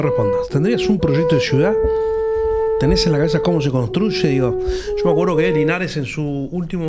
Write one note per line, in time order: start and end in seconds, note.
0.00 0.48 B4
0.49 0.98 F#4
0.99 1.46 B4
1.46 3.73 A4
3.73 3.86 G4
3.87 4.83 F#4
4.83 5.32 G#4
5.32 5.80 A#4